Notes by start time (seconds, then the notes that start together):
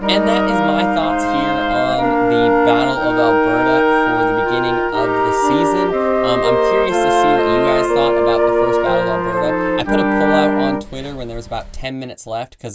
0.00 G3 D#4 A#4 D#5
0.47 F5
0.97 G#3 C5
1.97 A#3 D4 A#4
2.94 D#3 D#4 G5
4.42 F4
4.91 D#4 G4 A#5
5.41 D4
5.89 C4 C5 D#5
6.42 A#3
6.88 A3 F4 F5
7.37 D#5
7.87 A#3 D5
8.37 A#4
8.84 F3 C5
9.34 D#4 A4
9.84 G3 D4 G4 A#4